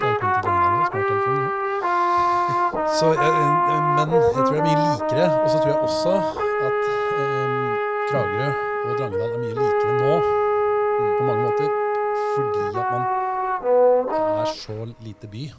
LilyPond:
\new Staff \with { instrumentName = "trombone" } { \time 4/4 \tempo 4 = 132 gis'8 fis'8 f'4 g'2 | f'2 dis'4 f'4~ | f'4 ais8 c'8 d'4 dis'4~ | dis'2 gis'2~ |
gis'1 | ais'4 gis'2.~ | gis'1 | fis'2 b4 dis'4 | }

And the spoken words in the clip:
Det har jo kommet til Drangedal òg. Smarttelefoner òg. men jeg tror det er mye likere. Og så tror jeg også at eh, Kragerø og Drangedal er mye likere nå, mm. på mange måter. Fordi at man er så lite by.